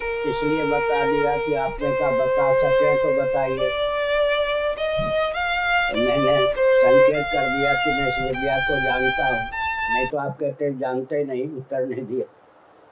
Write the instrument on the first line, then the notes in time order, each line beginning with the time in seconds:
violin
0.00 A#4
1.79 C5
3.57 D5
4.77 D#5
5.34 F5
5.94 D5
6.56 C5
7.13 F5
8.33 G5
9.51 A5